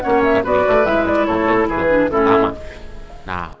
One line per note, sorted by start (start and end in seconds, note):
0.00 0.44 A#3
0.00 0.43 C#4
0.00 0.43 C#5
0.00 0.21 F#5
0.23 0.43 E5
0.43 0.65 B3
0.43 0.85 F#4
0.43 1.27 B4
0.43 0.85 D5
0.67 0.87 A3
0.85 1.28 G#3
0.85 1.88 E4
0.85 1.06 E5
1.06 1.26 D5
1.26 1.68 A3
1.26 1.68 A4
1.26 1.68 C#5
1.68 2.09 E3
1.68 2.09 G#4
1.68 2.10 B4
1.88 2.09 D4
2.10 2.53 A2
2.10 2.52 C#4
2.10 2.53 E4
2.10 2.52 A4